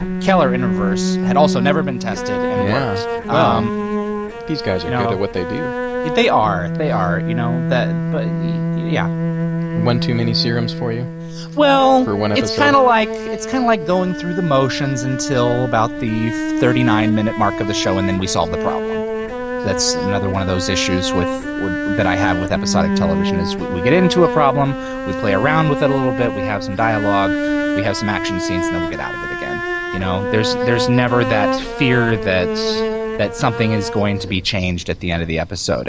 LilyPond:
\new Staff \with { instrumentName = "cello" } { \time 4/4 \tempo 4 = 56 fis2 b8 ais8 gis4 | ais4 b4 e2~ | e2. a4~ | a4 d'2 dis'4 |
e'4 a4 b4 c'4 | d'4 g4 b4 c'4~ | c'4 d'4 e'4 f'4 | b4 c'8 ais8 a4 ais4 | }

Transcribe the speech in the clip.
Keller in reverse had also never been tested and Yeah. worked. Well, um, These guys are you good at what they do. They are. They are. You know that. But yeah. One too many serums for you. Well, For one it's episode? kind of like it's kind of like going through the motions until about the 39 minute mark of the show, and then we solve the problem. That's another one of those issues with, with that I have with episodic television is we, we get into a problem, we play around with it a little bit, we have some dialogue, we have some action scenes, and then we get out of it again. You know, there's there's never that fear that that something is going to be changed at the end of the episode.